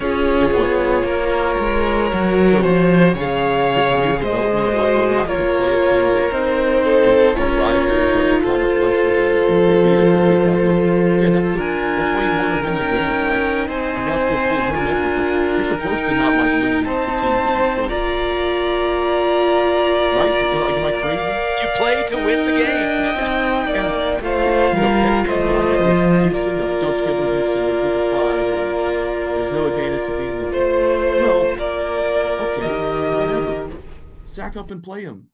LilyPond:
<<
  \new Staff \with { instrumentName = "violin" } { \time 4/4 \tempo 4 = 57 cis''2. f''4 | dis''4 cis''4 c''4 cis''4 | c''2. gis''4 | g''4 gis''2 g''4 |
a''4 ais''2. | f''4 g''2 f''4 | dis''4 d''2.~ | d''4 c''4 d''4 dis''4 | }
  \new Staff \with { instrumentName = "violin" } { \time 4/4 gis'4 ais'4. c''8 cis''4 | c''4 ais'4. a'8 ais'4 | a'2. ais'4~ | ais'4 c''4 ais'2 |
c''4 d''2.~ | d''4 dis''4. d''8 c''8 ais'8 | c''4 ais'2.~ | ais'4 c''4 ais'2 | }
  \new Staff \with { instrumentName = "viola" } { \time 4/4 f'2 fis'4 gis'4~ | gis'8 fis'8 f'4 dis'4 f'4~ | f'1 | dis'2 f'4 dis'4~ |
dis'4 f'2. | ais'2 dis'4 f'4~ | f'1~ | f'2. g'4 | }
  \new Staff \with { instrumentName = "cello" } { \time 4/4 cis'8 b8 ais8 gis8 fis8 f8 cis4 | gis4 ais4 c'4 cis'8 dis'8 | f'4 f2 d'4 | cis'4 c'4 d'4 dis'4 |
c'4 ais2.~ | ais4 dis'8 d'8 c'8 ais8 a8 g8 | a8 f8 ais2.~ | ais4 a4 ais4 dis4 | }
>>